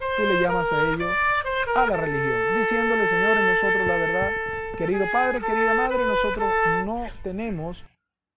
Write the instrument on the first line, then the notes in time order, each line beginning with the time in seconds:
oboe
0.00 C5
0.48 A#4
0.99 D5
1.44 C5
1.66 A#4
1.92 A4
4.92 G#4
5.41 A4
5.90 B4
6.38 A4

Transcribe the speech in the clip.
tú le llamas a ello a la religión, diciéndole, señores, nosotros la verdad, querido padre, querida madre, nosotros no tenemos